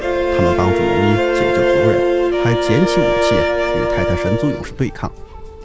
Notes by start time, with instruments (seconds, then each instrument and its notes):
0.00 cello A3, viola F4, violin C5 F5
0.59 violin A#4
1.16 violin C5
2.31 cello A#3, violin A#4 D5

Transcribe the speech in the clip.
他们帮助龙吟解救族人，还捡起武器与泰坦神族勇士对抗。